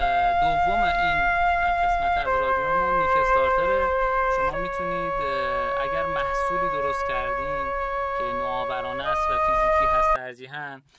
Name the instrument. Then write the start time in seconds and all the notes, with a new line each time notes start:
flute
0.00 F5
2.25 C5
4.51 C#5
9.04 D#5